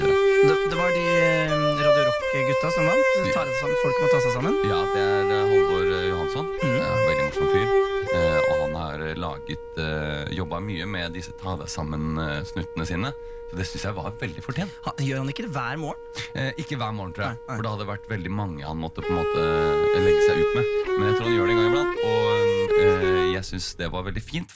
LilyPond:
\new Staff \with { instrumentName = "violin" } { \time 4/4 \tempo 4 = 82 g'4 c''4 d''4 c''4~ | c''4 b'4 g'2~ | g'4 c''4 g'4 c''4 | ais'1~ |
ais'1~ | ais'1~ | ais'2 gis'2~ | gis'8 fis'8 f'4 ais'4 gis'8 fis'8 | }